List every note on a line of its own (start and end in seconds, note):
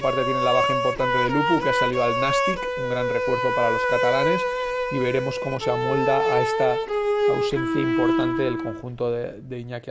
0.00 0.96 C#5
0.98 1.29 B4
1.29 1.60 A#4
1.60 1.92 B4
1.92 2.56 C#5
2.56 5.59 B4
5.59 6.87 A4
6.88 7.52 G#4
7.55 8.82 E4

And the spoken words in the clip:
parte, tiene la baja importante de Lupu, que ha salido al Nastic, un gran refuerzo para los catalanes, y veremos cómo se amolda a esta ausencia importante del conjunto de, de Iñaki